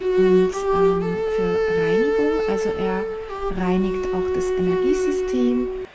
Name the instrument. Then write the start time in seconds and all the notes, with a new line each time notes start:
viola
0.00 F#4
0.52 G4
1.01 A4
3.29 G4
3.57 F#4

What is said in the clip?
und ähm, für Reinigung. Also er reinigt auch das Energiesystem,